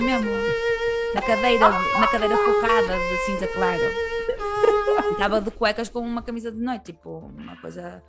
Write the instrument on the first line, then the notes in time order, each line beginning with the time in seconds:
viola
0.00 C5
0.22 A#4
1.21 C5
1.72 C#5
2.18 G#4
2.66 A#4
2.92 C5
3.42 A#4
4.38 G#4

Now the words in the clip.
mesmo na cadeira, na cadeira forrada de cinza claro. E estava de cuecas com uma camisa de noite, tipo, uma coisa.